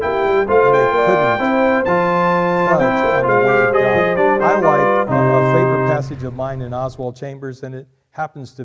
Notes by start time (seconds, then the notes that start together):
0.00 A#3 E4 G4 G5
0.24 G3
0.46 A3 F4 C5 F5
0.73 G5
0.91 A#3 D5
1.39 C4 E4 C5
1.84 F3 F4 A5
2.78 C4 E4 G5
3.03 A#3
3.22 G#3 F4 F5
3.47 G4
3.70 G3 G#4 D#5
3.93 F3
4.15 G3 D4 D5
4.40 D#4 C5
4.61 F4 B4 D5
5.07 C3 D#4 G4 C5